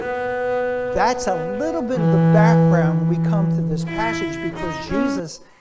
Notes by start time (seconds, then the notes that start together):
0.00 B3
1.95 E3
3.87 E4
4.55 D#4
4.89 C#4